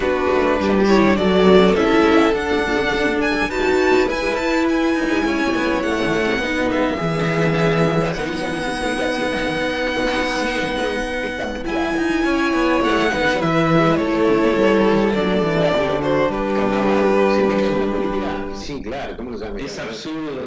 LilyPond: <<
  \new Staff \with { instrumentName = "violin" } { \time 4/4 \tempo 4 = 103 b'4. cis''8 d''4 e''4 | fis''4. gis''8 a''4 gis''8 a''8 | gis''2 fis''4. e''8~ | e''2 fis''2~ |
fis''1 | gis''2 fis''4 e''4 | cis''2 d''4. c''8 | b'1 | }
  \new Staff \with { instrumentName = "violin" } { \time 4/4 fis'4 g'4 a'2~ | a'2 b'2~ | b'4 cis''2 b'4~ | b'1~ |
b'1~ | b'4 cis''4. b'4. | a'2. g'8 fis'8 | g'1 | }
  \new Staff \with { instrumentName = "viola" } { \time 4/4 d'4. e'8 fis'4 e'4 | d'2 fis'4 e'4~ | e'2. dis'4 | gis'2 dis'2~ |
dis'1 | e'2~ e'8 dis'8 e'4~ | e'2 d'2~ | d'1 | }
  \new Staff \with { instrumentName = "cello" } { \time 4/4 b8 a8 g4 fis4 cis'4 | d'2 dis'4 e'4~ | e'8 dis'8 cis'8 b8 a4 b4 | e2 b2~ |
b1 | e'8 dis'8 cis'8 b8 a8 b8 e4 | a4 g4 fis8 e8 d4 | g1 | }
>>